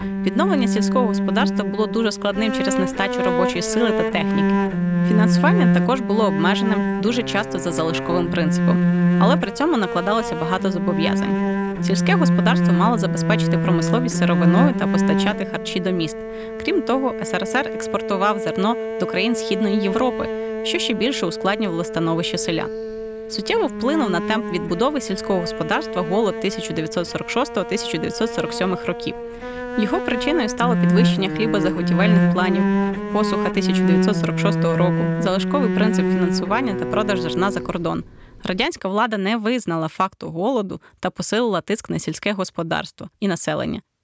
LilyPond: \new Staff \with { instrumentName = "cello" } { \time 4/4 \tempo 4 = 51 g2 c'8 b8 a8 g8 | f4 g4 c4 f4 | ais4 g4 f4 e4 | f8 g8 a2.~ |
a1 | gis4 a2 ais4~ | ais4 b4 f8 dis8 f8 g8 | gis8 fis8 e4 fis4 b,4 | }